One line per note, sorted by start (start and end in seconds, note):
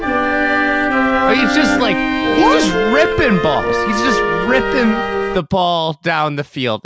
0.00 0.88 B3
0.00 0.91 D4
0.00 1.79 G4
0.00 0.90 D5
0.88 2.22 C4
0.88 1.35 C4
0.88 1.35 E5
1.35 1.80 D4
1.35 1.80 F5
1.79 2.70 D#4
1.79 3.58 C5
1.79 2.69 G5
2.24 2.69 A#3
2.69 3.61 A3
2.69 4.50 F4
2.69 3.14 F5
3.17 3.57 D#5
3.57 4.05 A#3
3.57 5.38 A#4
3.57 4.46 D5
4.05 4.47 G#3
4.46 5.37 G3
4.46 5.36 D#5
4.53 5.38 G4